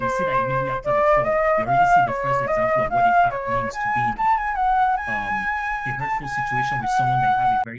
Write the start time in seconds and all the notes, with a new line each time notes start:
0.00 C5
0.84 D5
1.23 D#5
1.65 F5
2.07 C#5
2.47 D#5
2.89 F5
3.30 C#5
3.72 G#5
4.17 A5
4.37 G#5
4.55 F#5
4.96 G#5
5.99 A5
6.22 G#5
6.81 F#5